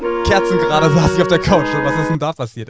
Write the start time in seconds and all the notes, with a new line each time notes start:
0.00 A#3 F4 A#4 C#5
0.71 F#3 F#4
1.45 G#3 D#4 G#4 B4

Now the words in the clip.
kerzengerade saß ich auf der Couch. So, was ist denn da passiert?